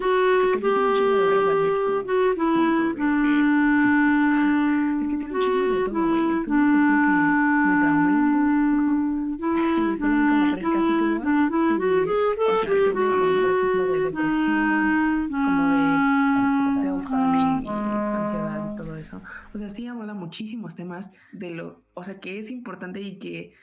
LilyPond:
\new Staff \with { instrumentName = "clarinet" } { \time 4/4 \tempo 4 = 102 fis'4 g'2~ g'8 fis'8 | e'4 d'2.~ | d'4 fis'4 e'4 d'4~ | d'1 |
e'4 d'4 e'4 d'8 e'8 | fis'8 gis'8 a'8 g'8 fis'2 | dis'2 cis'2~ | cis'4 c'4 gis2 | }